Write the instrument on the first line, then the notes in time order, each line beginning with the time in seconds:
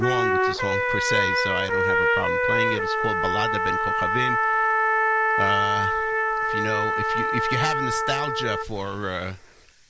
trumpet
0.00 F#4
0.58 B4
1.68 A#4
2.22 B4
2.78 A4